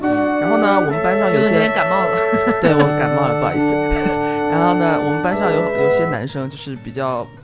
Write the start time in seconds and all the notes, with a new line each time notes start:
0.00 D4 F#4 D5 F#5
0.43 G4
0.86 A3 A4 C#5 E5
2.63 D3 D5 F#5
3.50 D4 A4
5.30 G#3 B4 E5
5.74 B3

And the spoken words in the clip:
嗯然后呢，我们班上有些今天感冒了。对我感冒了，不好意思。然后呢，我们班上有有 些男生就是比较